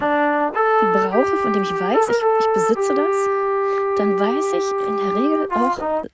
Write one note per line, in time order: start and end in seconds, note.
0.00 0.53 D4
0.55 1.10 A4
1.12 1.93 G4
1.93 2.07 A4
2.07 2.21 A#4
2.21 2.75 A4
2.75 5.49 G4
5.49 5.77 F4
5.79 6.04 D#4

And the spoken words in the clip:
brauche, von dem ich weiß, ich, ich besitze das, dann weiß ich in der Regel auch,